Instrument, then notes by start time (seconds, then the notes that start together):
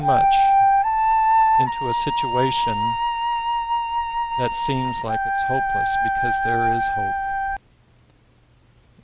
flute
0.00 G5
0.83 A5
1.66 A#5
5.06 G5